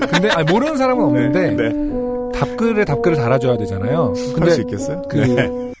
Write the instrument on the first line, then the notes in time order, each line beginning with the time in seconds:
tuba
0.00 C#4
0.93 D4
1.90 B3
2.87 A#3
3.81 B3
4.77 C#4
5.25 B3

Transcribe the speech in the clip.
근데 아니, 모르는 사람은 없는데 네. 답글에 답글을 달아줘야 되잖아요. 할 근데 수 있겠어요? 그 네.